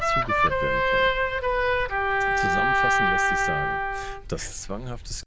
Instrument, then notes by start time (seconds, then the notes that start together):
oboe
0.00 E5
0.28 D5
0.49 C5
1.42 B4
1.89 G4